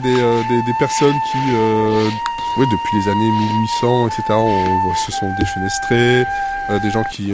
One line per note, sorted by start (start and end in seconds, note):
0.00 2.02 A5
2.02 4.05 A#5
4.06 5.08 A5
5.11 7.12 G5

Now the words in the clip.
des, euh, des, des, personnes qui, euh, oui, depuis les années 1800, etc., on, se sont défenestrées, euh, des gens qui